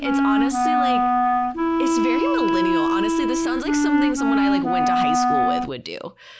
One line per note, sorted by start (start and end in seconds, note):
0.00 0.50 C#4
0.50 1.53 B3
1.54 3.61 E4
3.63 4.14 D4
4.14 4.62 C#4
4.62 5.66 B3